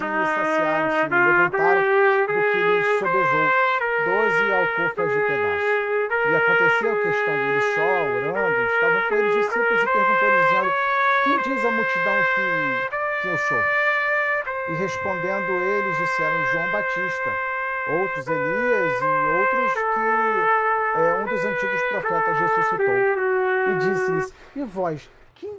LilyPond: \new Staff \with { instrumentName = "trumpet" } { \time 4/4 \tempo 4 = 79 dis'4. f'8 g'4 gis'4 | c''4 ais'4. gis'4. | ais'4 gis'2 ais'4 | gis'8 ais'8 c''4 cis''4 c''4~ |
c''4 d''2 c''4~ | c''1 | b'4 c''4 a'2 | b'4 a'4 g'8 fis'4. | }